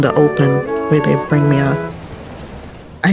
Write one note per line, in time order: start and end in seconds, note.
0.00 0.32 F#3
0.00 0.34 A3
0.00 0.64 F#4
0.00 0.66 D5
0.33 0.64 G#3
0.33 0.64 B3
0.64 1.28 A3
0.64 0.95 C#4
0.64 0.95 E4
0.64 1.28 C#5
0.95 1.27 D4
0.95 1.27 F#4
1.27 1.94 E3
1.27 1.93 E4
1.27 1.59 A4
1.27 1.92 B4
1.59 1.91 G#4